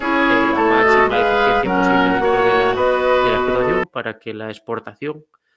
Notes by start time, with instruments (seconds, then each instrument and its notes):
0.00 bassoon C#4, clarinet E4, oboe G#4, flute C#5
0.55 bassoon A3, oboe A4
0.81 clarinet F#4, flute D#5
1.06 bassoon G#3, clarinet G#4, oboe B4, flute F5
1.63 bassoon F#3, clarinet C#4, oboe A#4, flute F#5
2.18 bassoon A#3, clarinet F#4, oboe C#5
2.75 bassoon B3, oboe B4, flute D#5
3.33 bassoon B2
3.60 oboe A4